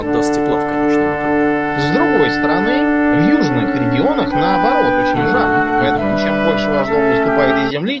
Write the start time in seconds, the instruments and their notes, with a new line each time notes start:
0.00 bassoon D3, clarinet D4, oboe A4, flute F#5
2.62 bassoon D4
3.45 bassoon C#4
4.29 bassoon B3, oboe B4, flute G5
5.12 bassoon A3, oboe F#4, flute F#5
5.96 bassoon G3, oboe B4, flute E5
6.86 bassoon A3, clarinet C#4, oboe A4
7.26 oboe G4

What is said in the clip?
отдаст тепла в конечном итоге. С другой стороны, в южных регионах наоборот очень угу, жарко. И поэтому угу. чем больше ваш дом выступает из земли,